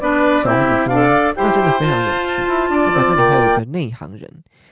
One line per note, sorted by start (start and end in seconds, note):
0.00 0.42 B3
0.00 0.45 D4
0.00 0.45 B4
0.00 0.45 D5
0.42 0.87 C4
0.42 0.90 E4
0.42 0.89 G4
0.42 0.87 E5
0.87 1.34 D4
0.87 1.35 A4
0.87 1.34 D5
0.87 1.32 F5
1.35 1.81 E4
1.35 1.80 G4
1.35 2.70 C5
1.35 1.80 G5
1.80 3.59 F4
1.80 2.47 F4
1.80 3.16 A5
2.47 2.69 E4
2.69 2.91 D4
2.69 3.59 D5
2.93 3.15 C4
3.16 3.59 A#3
3.16 3.59 G5